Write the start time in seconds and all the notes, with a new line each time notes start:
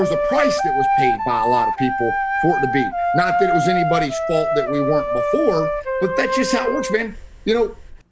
0.00 D5
0.58 G5
1.17 A5
1.76 G5
2.91 F5
4.08 E5
4.66 D5
5.85 C5